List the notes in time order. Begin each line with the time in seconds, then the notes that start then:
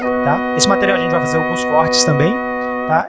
0.00 B3 F#4 B4 D#5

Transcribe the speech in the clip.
tá? Esse material a gente vai fazer alguns cortes também, tá?